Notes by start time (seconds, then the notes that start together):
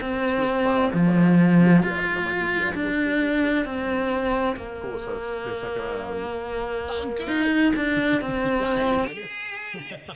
0.00 C4
0.93 F3
1.82 F4
2.74 D4
3.64 C4
4.56 A#3
7.27 D#4
7.75 D4
8.21 C4